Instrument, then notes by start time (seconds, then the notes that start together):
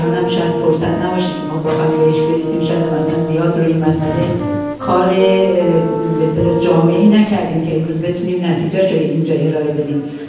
bassoon
0.00 A#3
0.83 D#4
1.62 A#3
2.39 D#3
3.98 D#4
4.37 D4
4.78 C4
5.16 A#3
5.58 A3
6.36 A#3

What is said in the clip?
شاید فرصت نباشه که ما بخوایم بهش برسیم. شاید مثلا زیاد رو این مسئله کار به جامعی نکردیم که امروز بتونیم نتیجه رو اینجا ارائه بدیم.